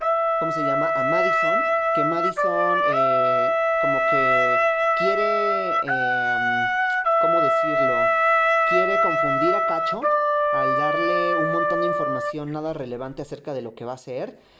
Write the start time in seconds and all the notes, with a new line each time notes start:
0.00 E5
2.36 D5
2.93 E5
5.87 F#5
7.04 E5
10.02 D5